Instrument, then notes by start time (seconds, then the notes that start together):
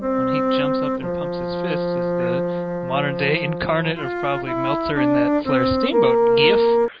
bassoon
0.00 C4
1.01 F3
3.95 F4
4.45 E4
4.94 D4
5.44 C4
5.92 A#3